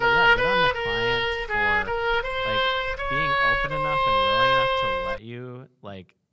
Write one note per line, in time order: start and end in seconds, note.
0.00 0.36 A#4
0.36 0.73 B4
0.73 1.47 A#4
1.48 1.85 G#4
1.87 2.23 A#4
2.23 2.97 C5
2.97 3.69 C#5
3.69 5.18 C5